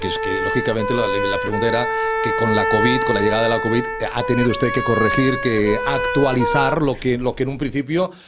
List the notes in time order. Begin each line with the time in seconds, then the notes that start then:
0.00 A4
0.77 B4
1.50 A4
4.17 B4
4.48 C#5
5.64 B4
6.39 A#4